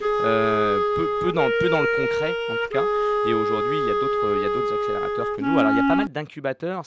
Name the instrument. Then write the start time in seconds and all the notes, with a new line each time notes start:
clarinet
0.00 G#4
1.35 A#4
2.70 G#4
5.39 C#4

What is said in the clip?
Euh, peu, dans, peu dans le concret, en tout cas. Et aujourd'hui, il y a d'autres accélérateurs que nous. Alors, il y a pas mal d'incubateurs.